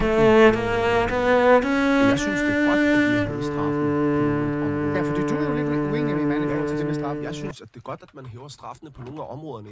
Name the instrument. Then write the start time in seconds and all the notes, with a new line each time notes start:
cello
0.00 A3
0.54 A#3
1.09 B3
1.62 C#4
2.17 D4
3.27 D3